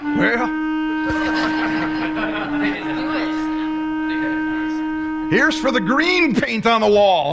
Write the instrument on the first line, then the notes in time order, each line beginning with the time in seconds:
clarinet
0.00 D4
0.34 D#4
2.45 D4
2.78 D#4